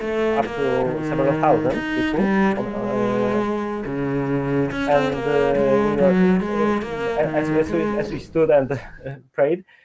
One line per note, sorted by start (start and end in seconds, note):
0.00 0.43 A3
0.45 0.85 A#3
0.85 1.70 D#3
1.73 2.16 D#4
2.17 2.56 G3
2.56 3.84 G#3
3.85 4.70 C#3
4.71 4.92 C#4
4.92 5.12 C4
5.12 5.55 A#3
5.55 5.98 G#3
5.99 6.40 F#3
6.40 6.82 G#3
6.82 7.24 A#3
7.24 7.66 D#3
7.67 8.10 G#3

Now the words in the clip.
up to several thousand people on and uh, we were uh, as, as we as we stood and prayed